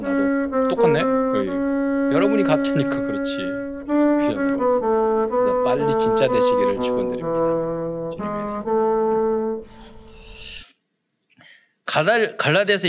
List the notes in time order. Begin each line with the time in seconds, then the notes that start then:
0.00 C#4
0.51 C4
0.76 A#3
0.97 C4
1.45 C#4
3.87 D4
4.33 C#4
4.57 B3
4.80 A3
5.29 B3
5.77 A3
6.26 B3
6.74 B2
7.19 E3
8.18 G#3
8.64 A3